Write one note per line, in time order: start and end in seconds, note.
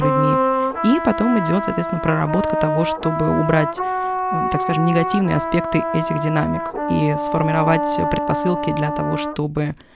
0.00 0.74 C4
0.74 2.24 E4
2.24 2.99 D#4
3.02 3.76 E4
3.76 5.23 F#4
5.23 6.73 E4
6.76 9.36 D4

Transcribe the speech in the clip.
людьми, и потом идет, соответственно, проработка того, чтобы убрать так скажем, негативные аспекты этих динамик и сформировать предпосылки для того, чтобы